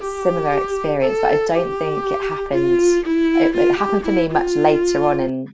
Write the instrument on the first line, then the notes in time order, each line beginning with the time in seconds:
viola
0.00 G4
1.01 A4
1.54 G4
2.52 F4
3.05 E4
3.53 F4
3.77 G4
4.05 E4
4.30 F4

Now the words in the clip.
similar experience, but I don't think it happened. It, it happened for me much later on in